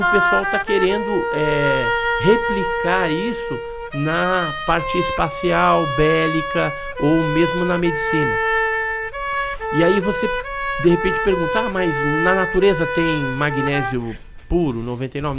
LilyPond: \new Staff \with { instrumentName = "oboe" } { \time 4/4 \tempo 4 = 138 f'4 g'8 a'8 ais'2~ | ais'1~ | ais'4 dis''2 c''4 | cis''1 |
b'2 a'2~ | a'4 cis''4 a'4 b'4 | cis''4 a'4 b'4 a'4~ | a'4 b'2 a'8 g'8 | }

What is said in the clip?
o pessoal está querendo é, replicar isso na parte espacial, bélica ou mesmo na medicina. E aí você de repente pergunta, ah, mas na natureza tem magnésio puro, 99?